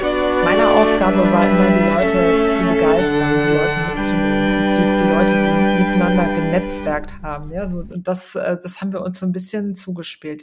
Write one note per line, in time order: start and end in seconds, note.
0.00 0.49 B3
0.00 1.98 D4
0.00 0.99 F#4
0.00 1.01 D5
0.51 1.00 A3
1.00 1.98 G3
1.00 1.98 B4
1.00 2.97 E5
1.98 2.97 A3
1.98 2.99 C#4
1.98 3.95 A4
2.97 3.96 D3
2.97 6.93 D4
2.97 3.95 F#5
3.96 6.91 G3
3.96 6.91 B4
3.96 6.91 G5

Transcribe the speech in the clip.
Meine Aufgabe war immer, die Leute zu begeistern die Leute mitzunehmen und die, die Leute so miteinander genetzwerkt haben. Ja, so, und das, äh, das haben wir uns so ein bisschen zugespielt.